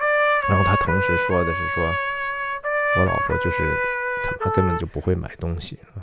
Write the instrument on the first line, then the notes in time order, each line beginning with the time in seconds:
trumpet
0.00 D5
0.42 C#5
0.87 B4
1.30 C#5
2.63 D5
3.07 C#5
3.30 B4
4.40 A4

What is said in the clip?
然后他同时说的是说，我老婆就是他妈根本就不会买东西，